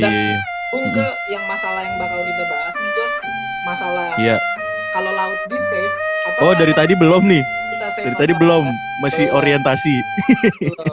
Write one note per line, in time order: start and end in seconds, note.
0.03 0.44 G5
0.44 1.36 F5
1.36 1.82 E5
1.82 2.74 F5
2.74 3.20 D5
3.21 4.11 G5
4.11 4.57 F5
4.57 5.48 D#5
5.50 5.96 D5
5.96 6.86 D#5
6.86 8.24 F5
8.26 10.53 G5